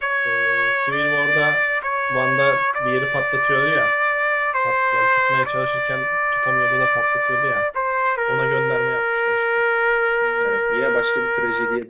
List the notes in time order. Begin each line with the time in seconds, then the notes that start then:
0.01 C#5
0.90 D5
1.82 C#5
2.74 D5
4.53 C5
5.45 D5
7.74 C5
8.17 A#4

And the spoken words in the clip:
e, Civil War'da Wanda bir yeri patlatıyordu ya. Pat, yani tutmaya çalışırken tutamıyordu da patlatıyordu ya. Ona gönderme yapmışlar işte. Hmm. Evet, yine başka bir trajediye